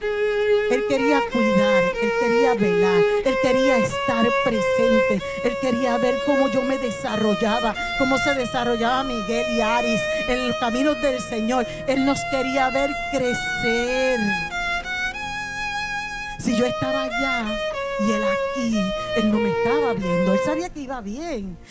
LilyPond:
\new Staff \with { instrumentName = "violin" } { \time 4/4 \tempo 4 = 93 gis'4. ais'8 c''4 ais'4 | gis'4 c''4 cis''4 c''4 | cis''2. dis''4 | f''4 dis''2.~ |
dis''2~ dis''8 f''4.~ | f''8 fis''4 gis''4 f''8 fis''8 gis''8~ | gis''4. dis''4 f''8 dis''8 cis''8~ | cis''4 dis''4 ais'4 c''4 | }